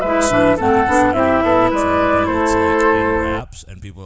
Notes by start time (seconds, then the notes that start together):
0.00 G#3 E4 B4 E5
0.29 E3 D4
0.56 A3 C4 A4 F#5
0.87 B3 D4
1.13 C4 E4 G4 E5
1.43 B3 A4
1.70 G#3 B4 D5
2.26 A3 A4 C5